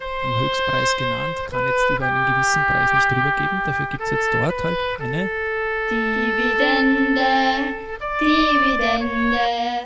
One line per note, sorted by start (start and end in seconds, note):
0.00 1.49 C5
1.52 2.00 B4
2.00 3.99 G4
3.99 4.48 A4
4.48 4.98 B4
4.99 7.99 A4
8.00 8.99 D5
8.99 9.48 C#5